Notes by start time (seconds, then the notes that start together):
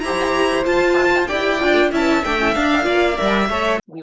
0.00 E4 G4 C5 A#5
0.64 F4 A5
1.27 E4 G4 D5 G5
1.60 D4 F4
1.91 C#4 E4 E5 A5
2.24 A3 D4 G5
2.37 C#4
2.54 D4 F5
2.81 A#3 F4 D5
3.16 G3 A#4 E5
3.49 A3 A4 C#5